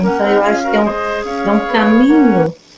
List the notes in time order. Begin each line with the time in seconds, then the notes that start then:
0.00 A#3 C#4 A#4 F#5
0.21 C4 D#4
0.41 C#4 F4 G#4 F5
0.63 F#4 A#4
0.81 G#3 G#4 C5 D#5
1.24 C#4 C#5 F5
1.67 B3
2.07 A#3 C#4 F#5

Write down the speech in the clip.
Então, eu acho que é um, é um caminho